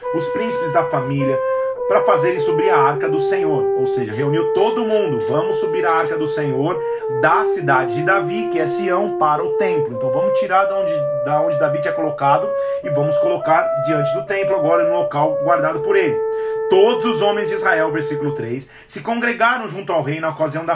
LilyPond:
\new Staff \with { instrumentName = "horn" } { \time 4/4 \tempo 4 = 103 b'2 c''4 b'4 | a'4 g'2 a'4~ | a'2.~ a'8 ais'8 | a'8 g'8 f'2. |
a'4 c''4 d''2~ | d''4 cis''4 d''4 e''4~ | e''8 d''4. cis''4 a'4~ | a'1 | }